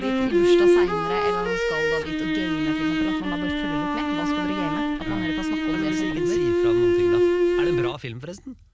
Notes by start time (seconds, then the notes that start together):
0.00 C4
0.31 F4
0.87 G#4
1.45 A#4
2.04 D#4
3.22 D4
5.00 D#4
6.16 F4